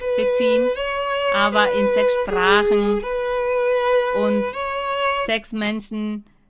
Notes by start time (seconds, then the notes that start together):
0.00 B4
0.76 C#5
1.52 B4
2.29 G#4
3.02 B4
4.53 C#5